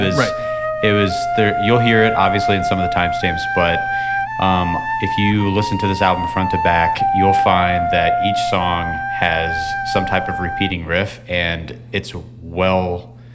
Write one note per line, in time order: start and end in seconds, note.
0.00 1.07 D#5
1.07 3.20 F5
3.20 4.25 G5
4.25 5.32 A5
5.37 6.42 A#5
6.42 6.95 A5
6.97 7.47 G5
7.47 8.54 F5
8.58 10.72 G5